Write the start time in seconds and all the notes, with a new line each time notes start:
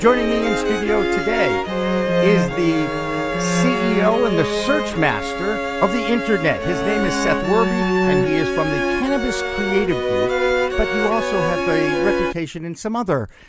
0.00 C4 D#4 G#4 D#5
0.42 F5
0.65 F#5
0.82 C#4 F4 F5
1.24 F#4
1.30 A#4
1.64 F#3 G#4 C5 D#5
2.07 F3
2.47 D#3 C#5 F5
3.34 F3
3.71 F#3
4.10 G#3 D#5
4.55 C5
4.93 C#4 C#5 F5
6.57 A3 C#4 F#5
7.00 G#3
7.41 F#3 F#4 A5
8.24 C#4 G#5
8.67 F4
9.04 A#3 F#4 F#5
9.88 B3 B4 D#5
10.28 F5
10.70 A#3 C#5 F#5
11.11 B3 G#5
11.52 C#4 F4
11.92 B4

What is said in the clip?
Joining me in studio today is the CEO and the search master of the internet. His name is Seth Werby, and he is from the Cannabis Creative Group. But you also have a reputation in some other